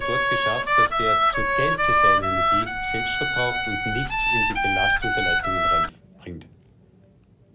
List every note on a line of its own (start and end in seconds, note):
0.00 0.65 C#5
0.65 0.88 D5
0.91 1.33 E5
1.33 1.77 C#5
1.77 2.21 D5
2.21 2.65 E5
2.65 4.09 F#5
4.09 4.54 A5
4.54 4.99 G5
5.01 5.42 F#5
5.42 5.87 E5